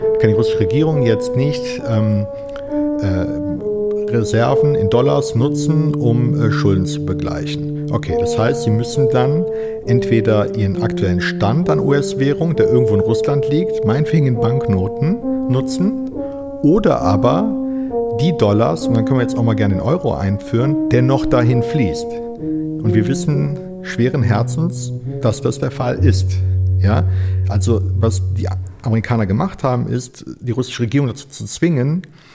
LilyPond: \new Staff \with { instrumentName = "tuba" } { \time 4/4 \tempo 4 = 67 a4 b4 cis'4 d'4 | gis4 a4 d2~ | d4 ais4 a4 g4 | f4 g4 a2 |
ais4 c'4 cis'4 c'4 | ais4 c'4 cis'4 dis'4 | ais4 dis8 f8 fis4 b,4 | cis4 fis,2. | }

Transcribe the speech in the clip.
kann die russische Regierung jetzt nicht ähm, äh, Reserven in Dollars nutzen, um äh, Schulden zu begleichen. Okay, das heißt, sie müssen dann entweder ihren aktuellen Stand an US-Währung, der irgendwo in Russland liegt, meinetwegen in Banknoten nutzen, oder aber die Dollars, und dann können wir jetzt auch mal gerne den Euro einführen, der noch dahin fließt. Und wir wissen schweren Herzens, dass das der Fall ist. Ja, also was die Amerikaner gemacht haben, ist, die russische Regierung dazu zu zwingen,